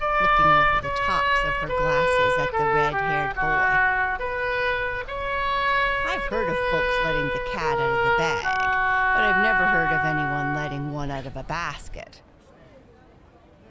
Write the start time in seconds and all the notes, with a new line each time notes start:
0.00 D5
0.82 C#5
1.68 B4
2.52 A4
2.91 G4
3.35 F#4
4.19 B4
5.07 C#5
6.31 B4
7.61 A#4
8.43 F#4